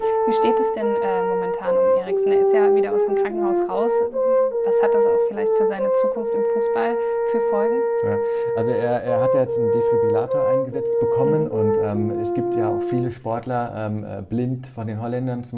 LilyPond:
\new Staff \with { instrumentName = "horn" } { \time 4/4 \tempo 4 = 146 a'2 ais'2 | c''4 g'2 gis'8 g'8 | f'4 ais'4 c''4 ais'4~ | ais'4 a'4 c''4 ais'4~ |
ais'1~ | ais'2 c''4 ais'4~ | ais'4 c''4 ais'2 | a'4 f'2. | }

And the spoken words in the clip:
Wie steht es denn äh, momentan um Eriksen? Er ist ja wieder aus dem Krankenhaus raus. Was hat das auch vielleicht für seine Zukunft im Fußball für Folgen? Ja, also er, er hat ja jetzt einen Defibrillator eingesetzt bekommen mhm. und ähm, es gibt ja auch viele Sportler, ähm, äh, Blind von den Holländern zum